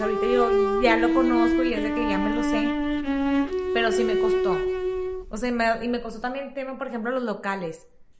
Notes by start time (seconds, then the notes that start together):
0.00 G4
0.85 E4
1.74 D4
3.04 C#4
3.47 F#4